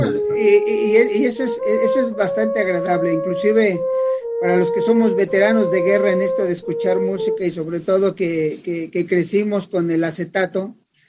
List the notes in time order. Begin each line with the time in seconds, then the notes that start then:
0.00 G#4
1.35 A#4
1.58 C5
2.11 C#5
3.71 C5
4.20 A#4
5.26 C5
6.62 A#4
7.16 A4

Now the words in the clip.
y, eso, es, eso es bastante agradable, inclusive para los que somos veteranos de guerra en esto de escuchar música y sobre todo que, que crecimos con el acetato,